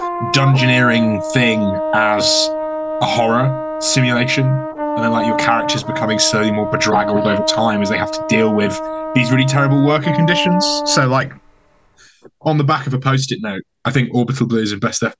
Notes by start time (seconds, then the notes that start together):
0.00 F4
0.56 D#4
4.76 D4
5.81 D#4
10.02 D4